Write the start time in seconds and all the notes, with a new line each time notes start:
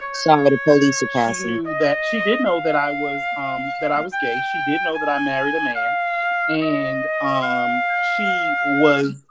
0.00 C#5
1.64 D#5
2.45 F5
4.11 G5
4.93 G#5
5.74 F5
6.60 D#5
7.41 F5